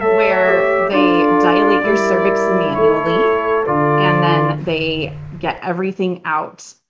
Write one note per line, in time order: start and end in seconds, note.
0.00 0.92 A3
0.00 0.45 A4
0.00 0.93 C#5
0.00 0.91 E5
0.45 0.91 G4
0.92 1.83 D4
0.92 1.82 F4
0.92 1.84 A4
0.92 2.73 D5
1.82 2.75 G3
1.82 3.64 E4
1.82 2.74 A#4
2.73 3.67 A3
2.73 4.55 A4
2.73 3.64 C#5
3.66 4.58 D3
3.66 4.57 F4
3.66 4.57 D5